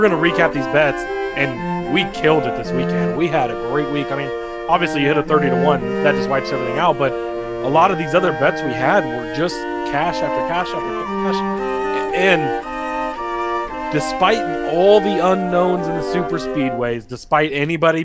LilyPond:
<<
  \new Staff \with { instrumentName = "flute" } { \time 4/4 \tempo 4 = 114 c''4 g''2 a''8 g''8 | f''4 dis''4 d''2~ | d''4 g''4 f''4 dis''4~ | dis''4 d''2 g''4~ |
g''4. gis''8 ais''4 a''4 | ais''8. c'''16 ais''4 a''4 g''4 | a''4 ais''4 a''8 g''8 f''4 | g''4 f''4 g''8 f''8 dis''8 f''8 | }
  \new Staff \with { instrumentName = "viola" } { \time 4/4 g'4 c''2.~ | c''4 a'4 ais'2~ | ais'2 a'4 ais'4 | c''4 ais'2.~ |
ais'2. c''4 | d''2 dis''4 ais'4 | dis''4 d''4 c''4. ais'8~ | ais'4. gis'8 g'2 | }
  \new Staff \with { instrumentName = "horn" } { \time 4/4 e'8 d'8 e'8 f'8 g'8 e'8 f'4 | c'4 f'2.~ | f'4 dis'8 d'8 c'4 g'4 | f'2. dis'4~ |
dis'2 f'4 dis'4 | f'4 g'2~ g'8 f'8 | dis'4 f'4 dis'4 f'4 | dis'4 d'2 c'4 | }
  \new Staff \with { instrumentName = "cello" } { \time 4/4 c'8 b8 c'8 d'8 e'8 c'8 f8 g8 | a4 f4 ais2~ | ais4 dis4 f4 g4 | a4 ais4 ais,4 dis4~ |
dis4 dis'4 d'4 c'4 | ais8 a8 g4 c'8 d'8 dis'8 d'8 | c'4 ais4 c'4 d'4 | dis'4 ais4 b4 c'4 | }
>>